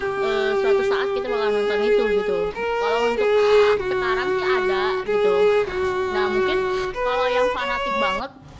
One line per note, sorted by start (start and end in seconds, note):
0.00 1.25 G4
1.25 2.52 G#4
2.54 3.17 A#4
3.17 3.79 G#4
3.79 5.05 F#4
5.06 5.67 G#4
5.67 6.93 F#4
6.94 7.57 B4
7.58 8.20 C#5